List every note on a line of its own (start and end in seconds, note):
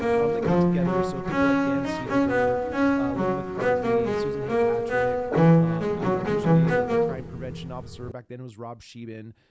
0.00 0.44 A#3
0.46 0.86 F3
0.86 1.29 F#3
1.31 1.85 C#4
1.85 2.06 D#4
2.09 2.29 C#4
2.29 2.72 B3
2.72 3.16 C#4
3.16 3.59 F#3
3.61 3.83 B3
3.83 4.05 A#3
4.05 4.48 G#3
4.48 4.89 A#3
4.89 5.32 B3
5.36 5.79 E3
5.80 6.02 G#3
6.03 6.24 F#3
6.25 6.44 G#3
6.44 6.66 E3
6.69 6.88 B3
6.88 7.09 A#3